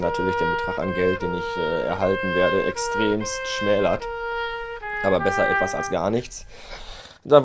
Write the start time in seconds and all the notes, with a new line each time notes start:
0.00 A#4
0.80 C5
1.19 A#4
2.00 C5
2.74 A#4
3.19 C5
4.00 A#4
4.80 G#4
5.18 G4